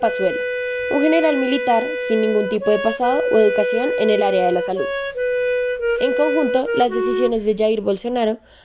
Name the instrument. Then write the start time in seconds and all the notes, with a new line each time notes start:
clarinet
0.00 B4
2.60 C#5
3.00 B4
4.74 C#5
5.14 B4
5.79 A#4
5.97 B4
6.64 A#4
6.87 F#4